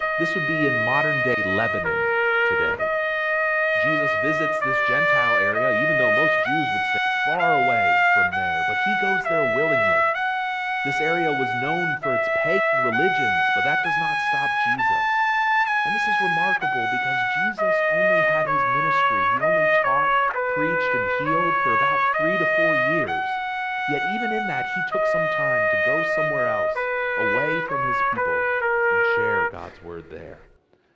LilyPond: \new Staff \with { instrumentName = "trumpet" } { \time 4/4 \tempo 4 = 65 dis''2 ais'4 dis''4~ | dis''4 d''4 dis''4 fis''4 | f''4 fis''4 e''4 fis''4~ | fis''4 e''4 fis''4 gis''4 |
a''4 gis''4 fis''4 dis''4 | cis''4 dis''8 cis''8 b'4 cis''4 | dis''4 fis''2 dis''4~ | dis''4 b'4 cis''8 b'8 ais'4 | }